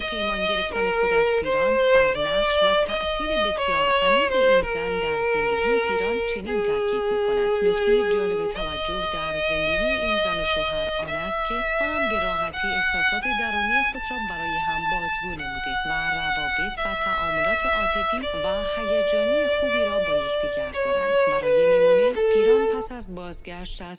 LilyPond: \new Staff \with { instrumentName = "violin" } { \time 4/4 \tempo 4 = 84 dis''4 ais'4 c''4 d''4 | dis''4 cis''4 c''8 ais'4.~ | ais'4 gis'2. | dis''2.~ dis''8 e''8~ |
e''4. fis''4 gis''4 a''8~ | a''4. fis''2 e''8~ | e''4. d''2~ d''8~ | d''4 cis''4 b'4 a'4 | }